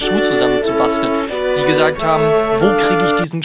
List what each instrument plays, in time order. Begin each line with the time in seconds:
0.00 cello D4, horn F#4, viola A4, clarinet D5
0.62 cello C#4, horn E4, clarinet A4
1.28 cello B3, horn F#4, viola B4, clarinet D5
1.94 cello A3, horn A4, viola C#5, clarinet E5
2.59 cello D4, viola D5, clarinet F5